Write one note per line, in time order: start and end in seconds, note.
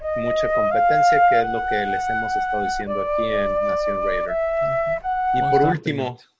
0.00 0.71 D#5
0.71 1.41 F5
1.41 2.84 F#5
2.85 4.27 D5
4.27 4.98 E5
5.01 5.72 F#5